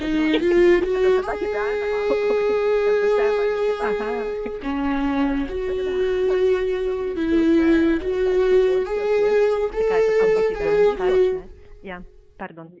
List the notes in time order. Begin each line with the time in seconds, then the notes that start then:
0.00 D#4
0.40 F4
0.83 F#4
1.22 G#4
4.62 C#4
5.49 F#4
7.16 E4
8.01 F#4
8.85 G#4
9.72 A4
10.54 G#4
10.97 F#4